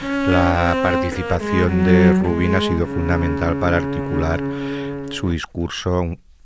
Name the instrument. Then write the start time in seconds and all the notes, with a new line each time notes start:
cello
0.01 C#4
0.55 C4
1.14 A#3
1.39 G#3
1.67 F#3
2.27 G#3
2.82 C#3